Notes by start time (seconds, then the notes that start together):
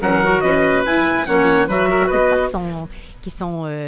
0.00 F#3 C#4 A#4 F#5
0.23 F#4
0.40 C#4 B4 D#5
0.85 E4 G#5
1.25 A#3 C#4 C#5 F#5
1.67 F#3 F#4 B4 E5
1.90 A#4
2.06 B3 B4 D#5